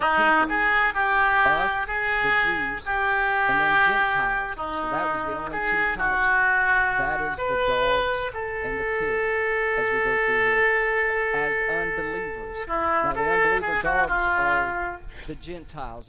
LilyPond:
\new Staff \with { instrumentName = "oboe" } { \time 4/4 \tempo 4 = 128 dis'4 gis'4 g'2 | gis'2 g'2~ | g'4.~ g'16 dis'2 gis'16~ | gis'8. fis'2. b'16~ |
b'4.~ b'16 a'2~ a'16~ | a'1~ | a'2. e'4 | a'4 gis'8 fis'8 f'2 | }